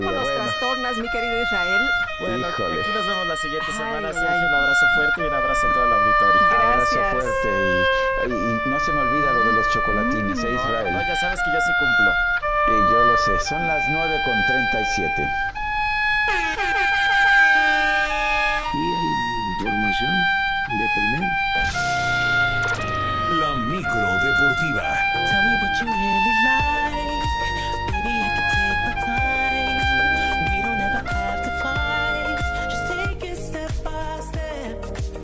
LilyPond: \new Staff \with { instrumentName = "oboe" } { \time 4/4 \tempo 4 = 58 dis''4 f''4 dis''2 | f''4 d''2 c''4 | d''2 dis''8 g''8 f''4 | d''4 g''2 gis''4 |
g''4. gis''8 ais''4 g''4 | gis''8 g''8 f''4 dis''4 f''4 | g''4 a''4 ais''4 gis''4 | g''2 f''2 | }